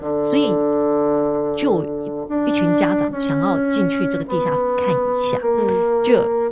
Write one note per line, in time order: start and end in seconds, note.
0.00 2.26 D3
2.28 3.11 D4
3.11 4.24 C#4
4.28 5.41 B3
5.41 6.51 A#3